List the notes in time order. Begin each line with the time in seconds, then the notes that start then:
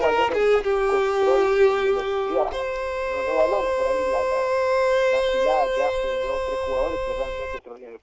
0.00 A#4
0.33 G#4
0.64 G4
2.51 C5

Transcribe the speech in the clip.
valoro el un control en velocidad, no no valoro por ahí la, la, la pilada que hace de dos tres jugadores que realmente es extraordinario,